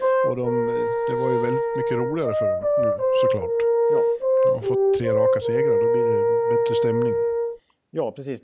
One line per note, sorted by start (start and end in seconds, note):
0.00 0.39 C5
0.43 2.21 A#4
2.21 2.61 D#5
2.61 2.99 D5
2.99 3.39 C5
3.39 4.19 A#4
4.20 4.60 C5
4.61 5.01 G4
5.03 5.41 C5
5.41 7.59 A#4